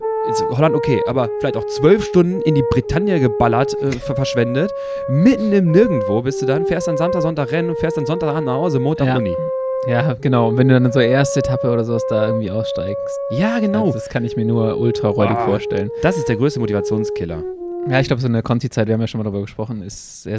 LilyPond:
\new Staff \with { instrumentName = "horn" } { \time 4/4 \tempo 4 = 106 a'4 ais'4 gis'2 | ais'4 gis'2 cis''4~ | cis''2 c''4 g'4 | c''4 ais'2. |
c''2 gis'4 cis''4~ | cis''4 c''4 cis''2~ | cis''4 gis'2 fis'8 gis'8 | ais'4 gis'4. fis'8 f'4 | }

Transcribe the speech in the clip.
Holland okay, aber vielleicht auch zwölf Stunden in die Bretagne geballert, äh, ver verschwendet, mitten im Nirgendwo bist du dann, fährst dann Samstag, Sonntag Rennen und fährst dann Sonntagabend nach Hause, Montag Ja. Uni. Ja, genau. Und wenn du dann so erste Etappe oder sowas da irgendwie aussteigst. Ja, genau. Also das kann ich mir nur ultra räudig Ah. vorstellen. das ist der größte Motivationskiller. Ja, ich glaube, so eine Conti-Zeit, wir haben ja schon mal darüber gesprochen, ist sehr,